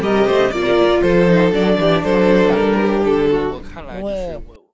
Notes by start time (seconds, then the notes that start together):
0.00 G3 G4 A#4 D#5
0.25 A3 C5
0.50 A#3 F4 D5
0.63 A#4
1.01 F3 A4 C5
1.28 D#4
1.51 F#3 D4 D5
1.78 E3 G4
2.04 F#3 A4 C5
2.51 G3 A#4
2.80 G4
3.04 D3 A4
3.31 F#4